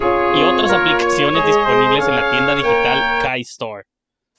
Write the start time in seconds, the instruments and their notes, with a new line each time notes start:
0.00 tuba C#4, saxophone F4, trumpet G#4, oboe C#5
0.33 tuba C4
0.66 tuba A#3, trumpet A#4
0.99 trumpet C#5
1.32 tuba G#3, saxophone G#4, oboe D#5
1.65 trumpet C5
1.98 tuba C#4, trumpet C#5, oboe F5
2.62 tuba A#3, saxophone A#4, oboe G5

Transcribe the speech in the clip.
y otras aplicaciones disponibles en la tienda digital Kai Store.